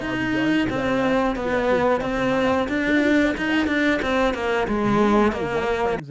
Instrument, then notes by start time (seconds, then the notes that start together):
cello
0.00 D#4
0.69 C4
1.35 B3
2.01 C4
2.68 D4
3.37 D#4
3.66 D4
4.02 C4
4.34 A#3
4.68 G#3
5.32 A#3